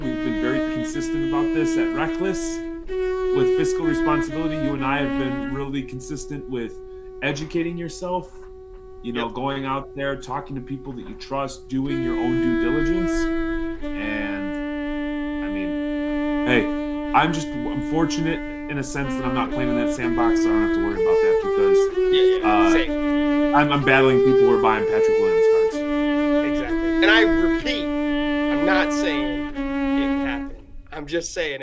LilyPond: \new Staff \with { instrumentName = "viola" } { \time 4/4 \tempo 4 = 63 dis'4 e'2 fis'4 | e'8 dis'8 cis'4 fis'2~ | fis'1~ | fis'8 e'2 d'4.~ |
d'1 | c'8 d'8 e'4 a'8 g'8 fis'8 e'8 | d'4 g'4 a'4 d'4 | e'4 d'2 cis'4 | }